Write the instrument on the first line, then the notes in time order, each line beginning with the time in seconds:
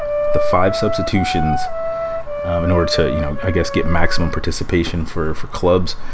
flute
0.00 D5
0.54 E5
1.11 F#5
1.66 E5
2.25 D5
3.33 C#5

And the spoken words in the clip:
the five substitutions um, in order to, you know, I guess get maximum participation for, for clubs.